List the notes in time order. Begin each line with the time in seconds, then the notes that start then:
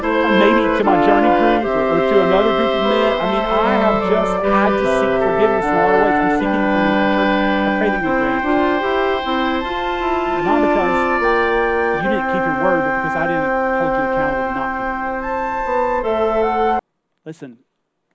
0.00 A3 E4 C5
0.62 B4
0.82 D4 F4 A4 F5
1.22 B4
1.59 C4 G4 C5 E5
2.82 B3
3.21 A3 A4
3.62 G3
4.00 F#3 D5
4.40 G3 G4 B4
4.79 C3 E5
5.20 A4
5.60 D3 D4 F#5
6.38 G3 B4 G5
8.01 C4 E4 C5
8.42 D4 F4
8.79 E4 G4
9.23 C4 E4
9.59 F4 A5
10.00 E4
10.44 D4 D5
10.79 C4
11.19 A#3 G5
12.02 C4 E4 C5
15.21 A5
15.65 B3
16.01 A3 A4 E5
16.42 F#5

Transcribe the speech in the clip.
Uh, maybe to my journey group or, or to another group of men. I mean, I have just had to seek forgiveness in a lot of ways. I'm seeking it from you. And, church, I pray that you would grant it to me. Not because you didn't keep your word, but because I didn't hold you accountable to not keeping your word. Listen,